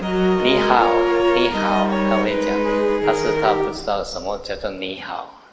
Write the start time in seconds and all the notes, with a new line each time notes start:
0.00 F#3 F#4 A#4 D#5
0.41 G#3
0.77 A#3 F4 C#5
1.50 G3 D#4 D#5
1.89 C#5
2.26 G#3 B4
2.63 G#4
3.01 D#3 A#4
3.41 G4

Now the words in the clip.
你好，你好，他会讲，但是他不知道什么叫做你好，